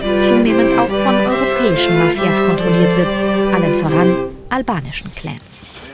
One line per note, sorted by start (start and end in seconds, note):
0.00 0.45 G3
0.00 0.44 F4
0.00 0.45 B4
0.00 0.43 D5
0.44 0.87 C3
0.44 0.87 E4
0.44 0.87 G4
0.44 0.89 C5
0.87 1.29 G3
0.87 1.74 G4
0.87 1.30 B4
0.87 1.29 D5
1.29 1.50 C4
1.29 1.93 C5
1.29 1.72 E5
1.52 1.71 B3
1.71 2.14 A3
1.71 2.17 F4
1.71 2.15 F5
1.93 2.14 B4
2.14 2.57 G3
2.14 2.60 G4
2.14 3.44 C5
2.14 2.56 E5
2.56 3.01 F3
2.56 3.02 A4
2.56 3.84 D5
3.01 3.86 G3
3.01 3.64 G4
3.44 3.87 B4
3.64 3.85 F4
3.86 4.29 C3
3.86 4.29 E4
3.86 4.30 G4
3.86 4.30 C5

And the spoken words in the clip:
zunehmend auch von europäischen Mafias kontrolliert wird, allen voran albanischen Clans.